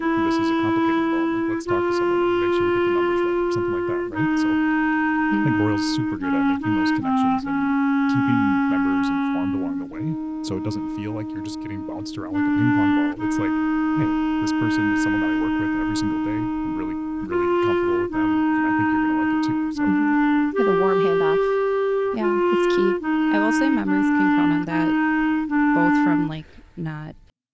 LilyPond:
\new Staff \with { instrumentName = "clarinet" } { \time 4/4 \tempo 4 = 73 e'2 f'2~ | f'4 dis'2~ dis'8 cis'8 | dis'8 c'8 cis'2. | dis'2. d'4 |
dis'1~ | dis'4 f'4 dis'2 | d'4 g'2 f'4 | dis'4 d'4 dis'4 d'4 | }